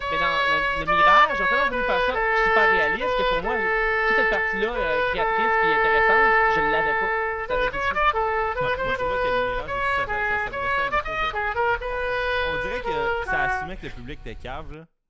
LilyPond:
\new Staff \with { instrumentName = "oboe" } { \time 4/4 \tempo 4 = 140 cis''2 d''4 cis''4 | b'4 a'2 b'4 | a'2. b'4 | a'1~ |
a'4. b'8 cis''8 d''8 a'4 | b'8 c''8 b'4. cis''4 gis'8~ | gis'8 cis''4 d''16 dis''8. gis'8 ais'8 b'8~ | b'2 ais'4 fis'4 | }